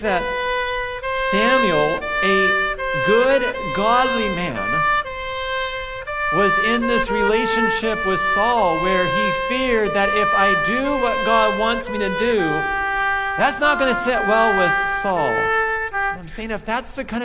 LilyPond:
\new Staff \with { instrumentName = "oboe" } { \time 4/4 \tempo 4 = 119 b'2 c''2 | d''4. c''4 b'8 c''4~ | c''4 d''4 c''2 | d''4. c''8 ais'8 a'4 d''8~ |
d''4 c''2~ c''8 d''8~ | d''4. c''2 b'8~ | b'8 g'2~ g'8 f'4 | g'2 a'4. g'8 | }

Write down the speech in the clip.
that Samuel, a good, godly man, was in this relationship with Saul where he feared that if I do what God wants me to do, that's not going to sit well with Saul. And I'm saying if that's the kind